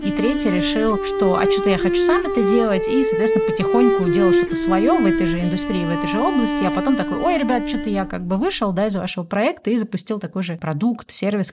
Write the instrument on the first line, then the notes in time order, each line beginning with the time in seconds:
viola
0.00 D4
0.90 G4
1.79 F4
2.23 G4
2.69 A4
3.59 G4
4.03 F4
4.48 E4
5.41 D4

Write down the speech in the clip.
и третий решил, что, а что-то я хочу сам это делать, и, соответственно, потихоньку делал что-то свое в этой же индустрии, в этой же области, а потом такой, ой, ребят, что-то я как бы вышел, да, из вашего проекта и запустил такой же продукт, сервис,